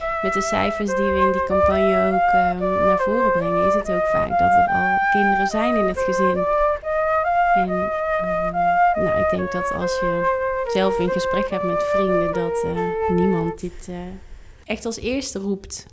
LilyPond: \new Staff \with { instrumentName = "flute" } { \time 4/4 \tempo 4 = 141 e''2 c''4. d''8 | e''4 f''4 d''4 c''4 | d''4 dis''4 f''4 g''4~ | g''4 dis''4 c''4 d''4 |
dis''4 f''4 dis''2 | f''4 dis''4 cis''4 c''4~ | c''4 ais'4 c''4 d''4~ | d''4 ais'4 a'2 | }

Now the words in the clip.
met de cijfers die we in die campagne ook um, naar voren brengen, is het ook vaak dat er al kinderen zijn in het gezin. En um, nou, ik denk dat als je zelf in gesprek gaat met vrienden, dat uh, niemand dit uh, echt als eerste roept.